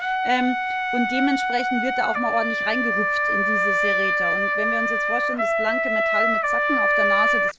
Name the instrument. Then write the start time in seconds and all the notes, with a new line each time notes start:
trumpet
0.00 F#5
2.14 D5
5.37 E5
6.43 D5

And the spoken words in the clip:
Ähm, und dementsprechend wird da auch mal ordentlich reingerupft in diese Sereta. Und wenn wir uns jetzt vorstellen, das blanke Metall mit Zacken auf der Nase des